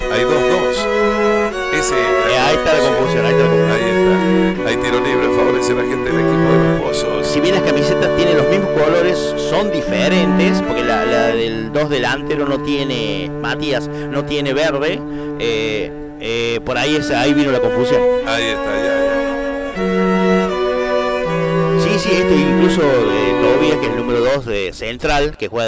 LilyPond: <<
  \new Staff \with { instrumentName = "violin" } { \time 4/4 \tempo 4 = 79 dis''4 e''4 fis''8 e''8 dis''4 | cis''2 b'2 | cis''4 d''2.~ | d''2 e''4 fis''4~ |
fis''1~ | fis''1~ | fis''2 e''4 d''4 | cis''2 b'2 | }
  \new Staff \with { instrumentName = "violin" } { \time 4/4 b'2 cis''4. b'8~ | b'4 ais'4 fis'2 | g'4 fis'2.~ | fis'4 a'2.~ |
a'1~ | a'2. b'4 | cis''2 ais'4 b'4~ | b'4 ais'4 fis'2 | }
  \new Staff \with { instrumentName = "viola" } { \time 4/4 fis'4 gis'4 fis'4. gis'16 a'16 | gis'4 fis'8 e'8 d'2 | e'4 a2.~ | a4 d'4. cis'8 d'4~ |
d'1~ | d'1 | cis'2 fis'2 | g'4 fis'8 e'8 d'2 | }
  \new Staff \with { instrumentName = "cello" } { \time 4/4 b4 gis4 ais4 b4 | e4 fis4 b,2 | e4 d2.~ | d4 fis4 a4 d4~ |
d1~ | d2 d'4 b4 | ais2 fis4 b4 | e4 fis4 b,2 | }
>>